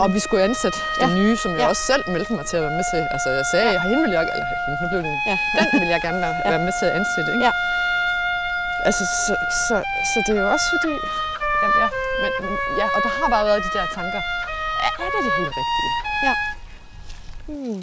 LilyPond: \new Staff \with { instrumentName = "oboe" } { \time 4/4 \tempo 4 = 116 dis''1~ | dis''4 f''2.~ | f''4.~ f''16 gis''2 f''16~ | f''1~ |
f''2. g''4 | f''4 dis''4 d''4 c''4 | cis''2 dis''4 f''4 | dis''4 cis''4 ais''4 gis''4 | }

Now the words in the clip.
og vi skulle ansætte Ja. den nye, som jeg Ja. også selv meldte mig til at være med til. Altså jeg sagde, Ja. hende vil jeg, eller hende, nu blev det, Ja. ja. den vil jeg gerne være, Ja. være med til at ansætte. Ikke? Ja. Altså, så, så, så det er jo også fordi, jamen, ja, men, men, ja, og der har bare været de der tanker, er, det det helt rigtige? Ja.